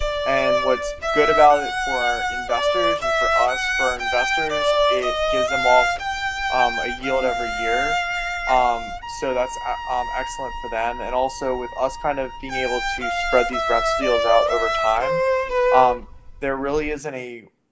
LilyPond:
\new Staff \with { instrumentName = "violin" } { \time 4/4 \tempo 4 = 120 d''2 e''4 fis''4~ | fis''4 d''4 e''4 fis''4 | g''4 d''4 dis''4 f''4 | g''2 f''2~ |
f''2 ais''2~ | ais''1~ | ais''4 g''4 f''4 e''4 | d''4 e''4 c''4 b'4 | }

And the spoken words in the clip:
And what's good about it for our investors and for us, for our investors, it gives them off um, a yield every year um, so that's uh, um, excellent for them. And also with us kind of being able to spread these rental deals out over time, um, there really isn't a